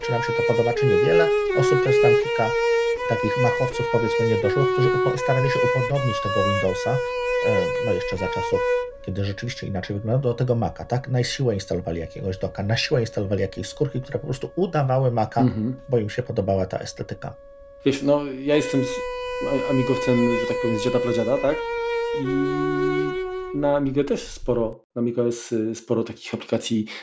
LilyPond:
\new Staff \with { instrumentName = "violin" } { \time 4/4 \tempo 4 = 81 ais'4 gis'4 fis'8 gis'8 ais'4 | b'4 ais'4 fis'4 b'4 | cis''4 b'2 ais'8 b'8 | cis''1~ |
cis''1~ | cis''1~ | cis''4 b'2.~ | b'4 ais'4 fis'2 | }